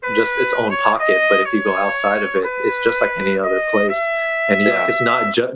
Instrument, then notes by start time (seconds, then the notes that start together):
trumpet
0.02 B4
0.70 C#5
0.99 D#5
1.45 C#5
2.43 B4
3.42 D#5
3.89 E5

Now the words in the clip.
just its own pocket. But if you go outside of it, it's just like any other place. And New Yeah. York is not just,